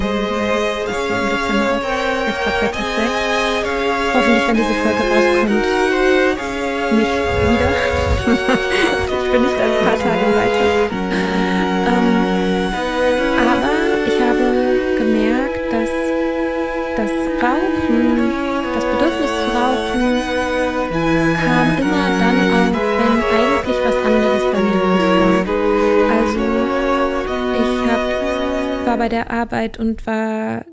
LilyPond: <<
  \new Staff \with { instrumentName = "violin" } { \time 4/4 \tempo 4 = 66 dis''4 f''4 g''4 gis''4 | f''4 gis''4 fis''4 f''4~ | f''4 fis''4 dis''4 f''4 | fis''1~ |
fis''4 gis''2.~ | gis''4 fis''2 gis''4 | fis''4 e''4 dis''4 cis''4 | b'4 cis''4 dis''2 | }
  \new Staff \with { instrumentName = "violin" } { \time 4/4 c''4 cis''2 dis''4 | cis''4 c''4 ais'8 c''8 cis''4~ | cis''2 b'2 | ais'2 b'4 a'4 |
b'1 | cis''2 b'2 | ais'4 b'8 cis''8 b'4 ais'4 | gis'4 fis'2. | }
  \new Staff \with { instrumentName = "viola" } { \time 4/4 gis'2 ais'4 gis'4~ | gis'4 dis'8 f'8 fis'4 gis'4~ | gis'4 fis'2 gis'4 | cis'2 dis'8 e'8 fis'4~ |
fis'4 e'2.~ | e'2 dis'4 e'8 dis'8 | cis'4 gis'4 fis'4. e'8 | dis'4 cis'4 b4 cis'4 | }
  \new Staff \with { instrumentName = "cello" } { \time 4/4 gis4 cis'4 c'8 ais8 c'4 | cis'4 gis4 dis'4 cis'4 | b4 ais4 b8 a8 gis4 | fis2 b8 cis'8 d'4 |
dis'4 e'2 dis'4 | cis'8 b8 a4 b4 e4 | fis4 gis8 ais8 b4 fis4 | gis4 ais4 b2 | }
>>